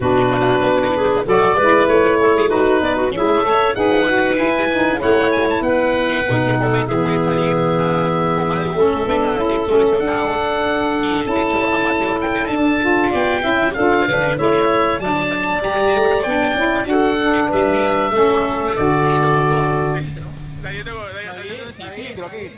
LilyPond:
<<
  \new Staff \with { instrumentName = "oboe" } { \time 4/4 \tempo 4 = 96 b'2 d''4 cis''4 | b'4 e''4 fis''4 gis''4 | fis''8 gis''16 a''16 fis''2 e''4~ | e''1 |
fis''2 a''4. g''8 | a''4 g''4 f''4 e''4 | a''4 ais''4 g''4 fis''4 | e''2 d''2 | }
  \new Staff \with { instrumentName = "clarinet" } { \time 4/4 fis'4. gis'8 a'8 b'4 a'16 gis'16 | fis'8 d''16 fis'16 gis'8 cis''8 b'2 | cis''4 b'4. a'8 gis'4~ | gis'2 a'2~ |
a'1~ | a'4 d''8 e''8 a'8 b'8 cis''4 | d''2. a'4 | b'4 a'2. | }
  \new Staff \with { instrumentName = "saxophone" } { \time 4/4 d'2 fis'8 e'4. | dis'4 e'8 a'8 gis'8 fis'8 e'8 dis'8 | e'2 dis'4 b4~ | b2 cis'8 d'8 e'8 cis'8 |
d'2 e'2 | d'8 f'4 e'8 f'8 d'8 e'4 | d'4 g'4 d'8 e'8 fis'8 d'8~ | d'4 cis'4 fis'2 | }
  \new Staff \with { instrumentName = "tuba" } { \time 4/4 b,4 b4 fis8 gis8 a4~ | a8 b8 cis'4 dis'4 e'4 | a4 b4 b,4 e4~ | e2 a8 b8 cis'8 a8 |
d'2 cis'2 | d'4 b8 cis'8 d'8 d8 a4 | fis4 g8 a8 b8 cis'8 d'4 | g4 a4 d2 | }
>>